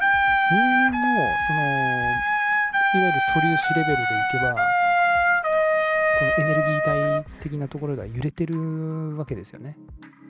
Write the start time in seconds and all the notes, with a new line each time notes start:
0.00 G5
0.92 G#5
2.72 G5
3.62 F#5
4.56 F5
5.43 D#5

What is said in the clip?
人間もそのいわゆる素粒子レベルでいけばこのエネルギー体的なところでは揺れてるわけですよね。